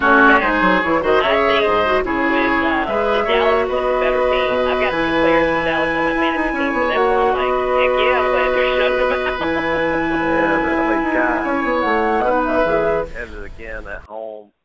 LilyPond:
<<
  \new Staff \with { instrumentName = "flute" } { \time 4/4 \tempo 4 = 147 cis''4 c''4 cis''8 dis''8 e''4 | dis''4 cis''2 e''4~ | e''4 dis''2. | gis''1~ |
gis''4 fis''4 dis''2~ | dis''2. gis''4~ | gis''1~ | gis''4 fis''4. e''4. | }
  \new Staff \with { instrumentName = "oboe" } { \time 4/4 fis'4 gis'4. c''8 cis''4 | c''4 gis'2 b'4 | cis''4 b'2.~ | b'1 |
cis''2 b'2~ | b'1~ | b'1 | cis''2 b'2 | }
  \new Staff \with { instrumentName = "clarinet" } { \time 4/4 cis'4 dis'4 e'8 fis'8 gis'4~ | gis'8 fis'8 e'2 gis'4 | fis'1 | e'1~ |
e'4 fis'2.~ | fis'2. e'4~ | e'1~ | e'2 dis'4 gis'4 | }
  \new Staff \with { instrumentName = "bassoon" } { \time 4/4 a4 gis8 fis8 e8 dis8 cis4 | gis,4 cis2 gis4 | ais4 b2 b,4 | e2. e'8 dis'8 |
cis'8 b8 ais4 b2~ | b2. e4~ | e2 e'4 dis'4 | cis'8 b8 a4 b4 e4 | }
>>